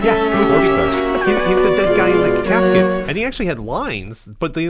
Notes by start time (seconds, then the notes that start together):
0.00 A3 C#4 A4 E5
0.31 G4
0.63 A#3
0.91 F#4
1.23 F#3 B3 D5
1.82 B2 G#3 F4
2.43 F#3 A#3 F#4 C#5